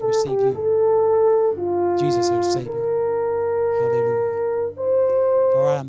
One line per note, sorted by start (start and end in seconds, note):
0.00 0.26 A4
0.27 0.54 G4
0.55 1.56 A4
1.56 2.61 F4
2.65 4.76 A#4
4.77 5.80 C5